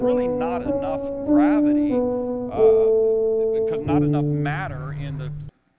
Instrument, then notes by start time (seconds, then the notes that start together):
tuba
0.00 B3
0.65 C#4
1.26 D4
1.89 B3
2.56 A3
3.86 D3